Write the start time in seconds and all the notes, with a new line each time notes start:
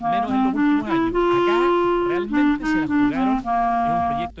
0.00 A#3
0.26 C4
0.53 D4
0.86 E4
1.11 F4
2.29 D4
2.59 D#4
2.86 D4
3.12 C4
3.43 A#3